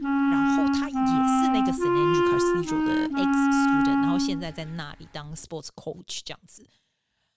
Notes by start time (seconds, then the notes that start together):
0.00 C#4
0.91 C4
1.77 F4
2.63 D#4
3.09 C#4